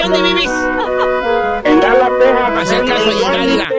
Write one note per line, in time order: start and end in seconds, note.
0.00 0.41 F#3
0.00 0.44 F#4
0.00 0.41 A#4
0.00 0.44 C#5
0.41 0.82 B2
0.41 0.83 D#4
0.41 0.83 F#4
0.41 0.84 B4
0.82 1.23 B3
0.82 1.23 F#4
0.82 1.63 B4
0.82 1.21 D#5
1.21 1.42 A#3
1.21 1.61 G#4
1.21 1.61 F5
1.42 1.62 G#3
1.61 2.02 A#3
1.61 2.42 F#4
1.61 2.03 C#5
1.61 2.04 F#5
2.03 2.23 B3
2.03 3.25 B4
2.03 2.42 D#5
2.23 2.43 A#3
2.42 2.64 G#3
2.42 2.64 E4
2.42 2.62 E5
2.64 2.84 F#3
2.64 2.83 F#4
2.64 2.84 D#5
2.83 3.24 E3
2.83 3.23 G#4
2.83 3.65 C#5
3.24 3.64 F#3
3.24 3.45 F#4
3.24 3.65 A#4
3.45 3.65 E4